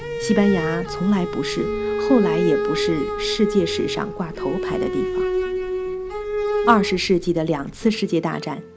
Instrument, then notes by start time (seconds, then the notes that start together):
viola
0.00 A#4
0.85 G#4
4.36 F#4
6.09 G#4